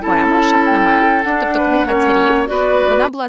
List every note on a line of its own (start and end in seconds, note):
0.00 1.24 C#4
0.00 1.22 E4
0.00 1.54 A4
0.00 0.63 A5
0.65 1.23 G5
1.23 1.86 D4
1.23 1.87 D4
1.23 2.45 F#5
1.56 1.87 B4
1.86 2.48 A#3
1.86 2.46 C#4
1.86 2.48 C#5
2.46 3.09 B3
2.46 3.07 F#4
2.46 3.09 B4
2.46 3.07 D5